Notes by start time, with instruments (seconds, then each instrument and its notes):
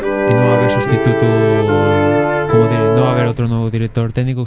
0.00 tuba G3, horn D4, trumpet G4, violin B4
0.85 tuba C#3, horn E4, violin A4
1.65 tuba D3, horn D4, trumpet F4
2.48 tuba A3, horn C#4, trumpet E4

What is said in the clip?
y no va a haber sustituto como no va a haber otro nuevo director técnico